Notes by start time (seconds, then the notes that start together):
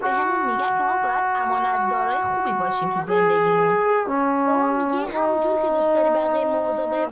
0.01 F#4
3.07 G#4
4.07 C#4
5.08 D#4